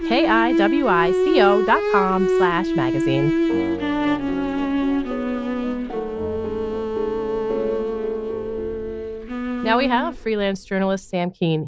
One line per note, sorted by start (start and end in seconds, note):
0.00 0.84 E4
0.84 1.67 F#4
1.67 2.09 G#4
2.09 2.51 F#4
2.52 3.78 E4
3.80 4.19 D4
4.19 5.04 C#4
5.04 5.89 B3
5.91 9.28 A3
9.28 10.13 B3